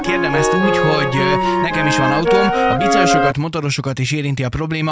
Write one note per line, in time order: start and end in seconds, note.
0.00 0.31 C#3
0.00 0.31 F4
0.00 1.65 C#5
0.00 1.12 G#5
0.31 0.58 D#3
0.31 0.59 F#4
0.59 1.14 F3
0.59 1.12 G#4
1.12 1.69 F#3
1.12 1.39 F#4
1.12 1.66 A#5
1.41 1.68 F4
1.66 2.24 G#3
1.66 2.21 D#4
1.66 2.23 C5
1.66 2.21 G#5
2.21 2.51 A#3
2.21 2.76 A#4
2.21 2.51 C#5
2.21 2.76 F#5
2.51 2.79 C4
2.51 2.79 D#5
2.76 3.32 C#4
2.76 3.32 G#4
2.76 3.07 C#5
2.76 3.31 F5
3.08 3.32 C5